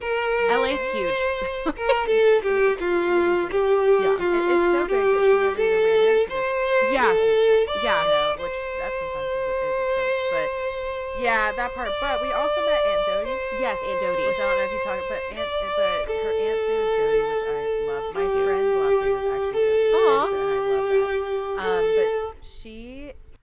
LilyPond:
\new Staff \with { instrumentName = "violin" } { \time 4/4 \tempo 4 = 86 ais'4 c''4. ais'8 a'8 g'8 | f'4 g'4 f'4 g'4 | a'4 c''4 a'4 d''4 | c''1~ |
c''4 d''2 c''4~ | c''2 d''4 a'4~ | a'2 g'2 | a'4 g'2 a'4 | }